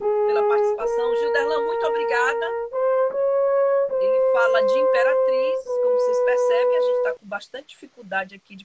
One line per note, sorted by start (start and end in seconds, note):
0.00 0.78 G#4
0.80 2.71 A#4
2.71 3.10 C5
3.11 3.89 C#5
3.89 5.65 C5
5.65 7.17 B4